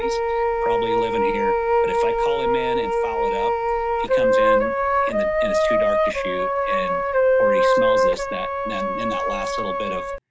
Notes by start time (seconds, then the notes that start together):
0.00 A#4
4.09 C5
4.59 C#5
5.10 D#5
6.13 C#5
7.13 C5
8.17 C#5